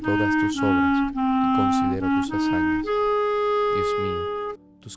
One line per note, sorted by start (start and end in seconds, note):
0.00 0.53 D#4
0.53 1.10 C#4
1.13 1.97 C4
1.97 2.26 C#4
2.26 2.84 D#4
2.84 4.55 G#4